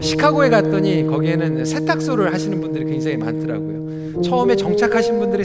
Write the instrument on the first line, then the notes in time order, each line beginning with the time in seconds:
tuba
0.00 D#3
4.15 F3
4.40 G3
4.64 G#3
4.89 A#3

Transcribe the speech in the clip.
시카고에 갔더니 거기에는 세탁소를 하시는 분들이 굉장히 많더라고요. 처음에 정착하신 분들이